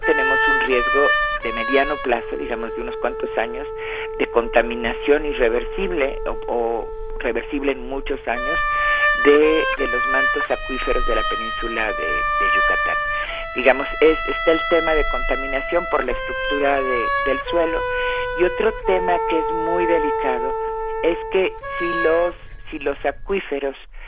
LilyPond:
\new Staff \with { instrumentName = "oboe" } { \time 4/4 \tempo 4 = 86 a'4 d''4 cis''4 a'4~ | a'1~ | a'1 | d''4. c''8 d''4 dis''4~ |
dis''4 d''2 e''4~ | e''2. c''4 | cis''4 b'2 a'4~ | a'2. cis''4 | }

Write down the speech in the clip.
tenemos un riesgo de mediano plazo, digamos de unos cuantos años, de contaminación irreversible o, o reversible en muchos años de, de los mantos acuíferos de la península de, de Yucatán. Digamos, es, está el tema de contaminación por la estructura de, del suelo y otro tema que es muy delicado es que si los, si los acuíferos,